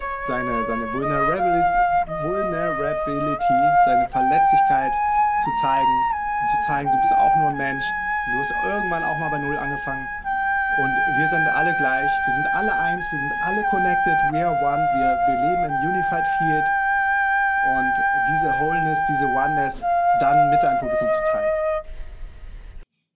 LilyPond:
\new Staff \with { instrumentName = "flute" } { \time 4/4 \tempo 4 = 88 cis''4. dis''8 f''4 dis''4~ | dis''4 f''4 g''4 gis''4 | ais''4 gis''4 g''4 gis''4~ | gis''2. g''4~ |
g''2. gis''4 | g''4 f''2 g''4~ | g''1~ | g''4 f''4. dis''4. | }